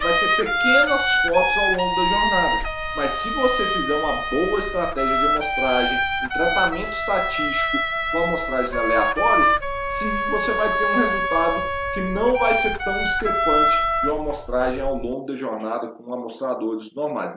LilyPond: \new Staff \with { instrumentName = "oboe" } { \time 4/4 \tempo 4 = 136 dis''4 f''4 fis''4 gis''4 | ais''2 dis''2~ | dis''2.~ dis''16 e''8.~ | e''16 g''2 fis''4 e''8.~ |
e''2.~ e''8. cis''16~ | cis''8. d''4 cis''2~ cis''16~ | cis''1 | g''4 fis''4 e''2 | }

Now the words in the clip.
vai ter pequenas fotos ao longo da jornada. Mas se você fizer uma boa estratégia de amostragem, um tratamento estatístico com amostragens aleatórias, sim, você vai ter um resultado que não vai ser tão discrepante de uma amostragem ao longo da jornada com amostradores normais.